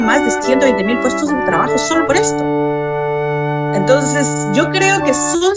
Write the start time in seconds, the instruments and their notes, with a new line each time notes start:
0.00 trombone D4, tuba D4, horn F#4, trumpet F#5
0.42 tuba G3, horn B4, trumpet E5
0.83 trombone C#4, horn E4
1.24 tuba F#3, trombone D4, horn F#4, trumpet D5
1.47 tuba D3
1.65 tuba A3, horn A4, trumpet E5
1.90 trombone C#4
2.08 tuba D3, trombone D4, trumpet F#5
4.77 trumpet A5
4.97 tuba D4, trombone F#4, horn D5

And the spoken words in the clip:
más de 120 mil puestos de trabajo solo por esto. Entonces, yo creo que son